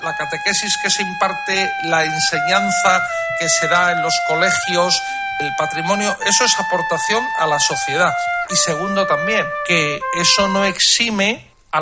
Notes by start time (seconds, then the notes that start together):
0.00 G#5
1.55 G5
2.33 F5
3.08 E5
3.87 F5
4.62 G5
6.20 A5
7.71 G5
8.07 F5
8.49 D5
10.00 C5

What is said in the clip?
la catequesis que se imparte, la enseñanza que se da en los colegios, el patrimonio, eso es aportación a la sociedad. Y segundo también, que eso no exime a